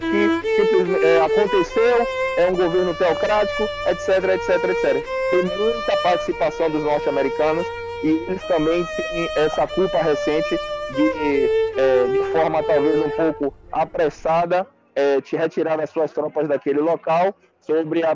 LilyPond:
\new Staff \with { instrumentName = "violin" } { \time 4/4 \tempo 4 = 143 e'4 a'4 g'4 a'8 b'8 | c''2 d''2~ | d''2 ais'2 | c''4 d''2 ais'4~ |
ais'1 | dis''2. d''4~ | d''2 c''8 ais'8 a'4 | g'2 a'2 | }